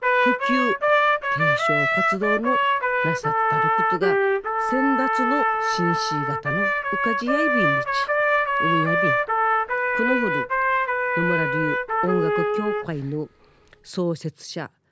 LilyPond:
\new Staff \with { instrumentName = "trumpet" } { \time 4/4 \tempo 4 = 149 b'4 cis''4 d''4 cis''8 d''8 | e''4. d''8 cis''4 b'4 | a'2 g'4 a'4~ | a'1 |
d''4 cis''4 d''4. cis''8 | d''4 cis''4 d''4 a'4 | b'2 c''4 b'4~ | b'4. a'8 gis'2 | }